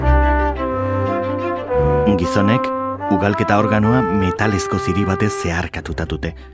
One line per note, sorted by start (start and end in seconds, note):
0.01 0.56 D4
0.56 1.66 C4
1.67 2.21 B3
2.21 2.98 C4
2.98 3.26 D4
3.30 3.56 E4
3.56 3.83 C4
3.83 4.38 A4
4.39 5.49 G4